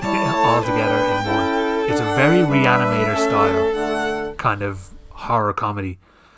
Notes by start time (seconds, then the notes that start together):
0.00 G3 E4 C#5 A5
0.32 A3
0.61 B3 D4 B4 G5
1.23 C#4 E4 A4
1.85 D4 F#5
2.48 G3 B4 E5
3.09 A3 C#4 A4
3.70 D3 A3 F#5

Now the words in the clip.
all together in one. It's a very reanimator style kind of horror comedy.